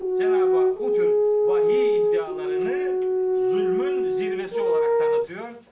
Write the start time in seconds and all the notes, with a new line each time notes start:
0.00 F#4
0.76 G#4
2.27 F#4
4.51 A#4